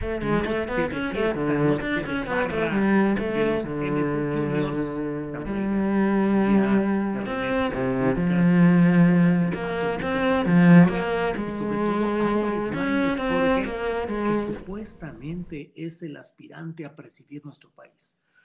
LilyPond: \new Staff \with { instrumentName = "cello" } { \time 4/4 \tempo 4 = 132 a8 gis8 a8 b8 cis'8 a8 d4 | d'8 cis'8 b8 a8 g4 a4 | d1 | g1 |
c'4 c4 f2~ | f4 ais4 c'4 f4 | ais4 gis2. | cis'4 c'4 ais4 gis4 | }